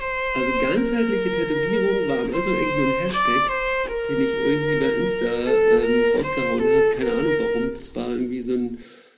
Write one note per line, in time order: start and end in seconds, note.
0.00 0.76 C5
0.76 2.32 A#4
2.32 3.10 C5
3.13 3.48 D5
3.48 3.87 C5
3.88 5.44 A#4
5.46 5.82 A4
5.82 6.21 A#4
6.23 6.58 C5
6.58 6.97 A4
7.01 7.79 A#4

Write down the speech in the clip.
Also ganzheitliche Tätowierung war am Anfang eigentlich nur ein Hashtag, den ich irgendwie bei Insta ähm, rausgehauen habe. Keine Ahnung warum. Das war irgendwie so ein,